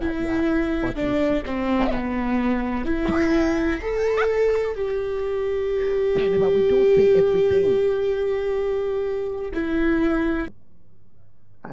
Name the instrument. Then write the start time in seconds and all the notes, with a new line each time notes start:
viola
0.00 E4
0.95 D4
1.45 C4
1.90 B3
2.85 E4
3.81 A4
4.75 G4
9.54 E4